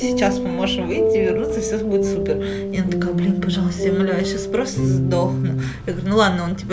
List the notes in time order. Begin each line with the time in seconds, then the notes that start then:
0.00 B3
0.93 A3
1.88 G3
2.86 F3
3.77 G3
4.76 C3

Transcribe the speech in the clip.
сейчас мы можем выйти, вернуться, все будет супер. И она такая, блин, пожалуйста, я умоляю, я сейчас просто сдохну. Я говорю, ну ладно, он типа